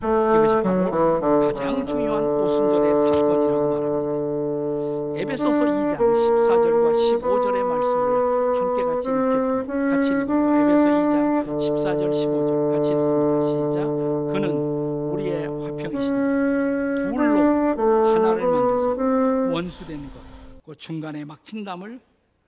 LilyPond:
\new Staff \with { instrumentName = "bassoon" } { \time 4/4 \tempo 4 = 98 a4 fis8 e8 d8 cis8 d4~ | d1~ | d8. d'4 ais2 b16~ | b2~ b8. c'4 cis'16~ |
cis'8. d'2 d4~ d16~ | d1~ | d2 cis'2 | d'4 a4 b4 c'4 | }